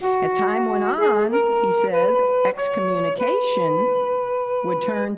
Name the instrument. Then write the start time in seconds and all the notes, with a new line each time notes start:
saxophone
0.00 F#4
0.97 G#4
1.29 A#4
1.90 B4
2.54 C#5
3.17 B4